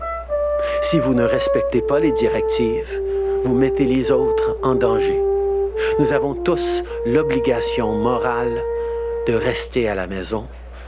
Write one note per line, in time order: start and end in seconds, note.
0.00 0.28 E5
0.29 1.14 D5
1.14 1.71 C#5
1.73 2.87 A4
2.88 4.00 G4
4.00 4.57 A4
4.57 5.71 G4
5.71 6.28 A4
6.29 6.86 F4
6.87 9.73 A#4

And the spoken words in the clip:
Si vous ne respectez pas les directives, vous mettez les autres en danger. Nous avons tous l'obligation morale de rester à la maison.